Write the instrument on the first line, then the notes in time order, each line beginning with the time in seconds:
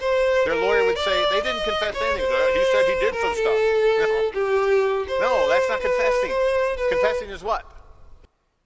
violin
0.00 C5
0.49 A#4
0.95 D5
1.43 D#5
1.93 C#5
2.17 C5
3.12 A#4
3.36 A4
4.33 G4
5.08 C5
5.79 B4
6.28 C5
6.76 B4